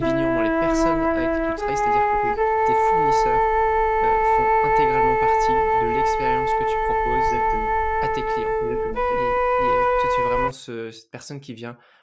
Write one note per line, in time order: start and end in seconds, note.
0.00 1.56 E4
1.57 2.35 G#4
2.36 8.94 A4
8.94 10.50 B4